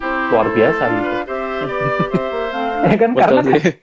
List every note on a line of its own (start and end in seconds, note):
0.00 0.42 C4
0.00 0.81 E4
0.00 0.39 G4
0.00 0.84 C5
0.41 0.84 A3
0.41 1.03 A4
0.84 1.26 D4
0.84 1.25 F4
0.84 1.26 F5
1.03 1.24 B4
1.25 1.68 C4
1.25 2.51 G4
1.25 1.67 C5
1.25 1.67 E5
1.67 2.10 B3
1.67 2.09 D5
2.09 2.30 C4
2.09 2.93 C5
2.09 2.52 E5
2.30 2.51 A#3
2.51 2.93 A3
2.51 2.72 C4
2.51 2.93 F5
2.74 2.93 D4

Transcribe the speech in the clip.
luar biasa gitu. ya kan Betul karena, kan,